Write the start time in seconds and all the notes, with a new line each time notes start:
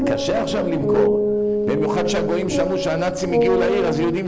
0.00 C#4
0.81 G#3
2.50 C#4
3.30 A#3